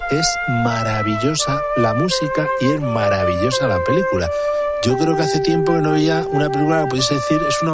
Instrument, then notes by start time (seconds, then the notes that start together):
flute
0.00 F5
0.68 E5
1.38 D5
2.09 C5
2.81 D5
3.51 C5
4.22 D5
4.88 G4
6.97 D5